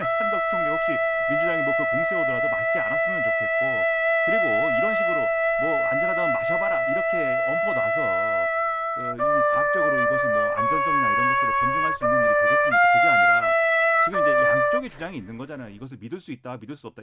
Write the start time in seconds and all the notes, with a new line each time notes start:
0.00 E5
9.18 D5
10.56 C#5
12.01 D5
12.71 F5
13.41 E5
14.13 D5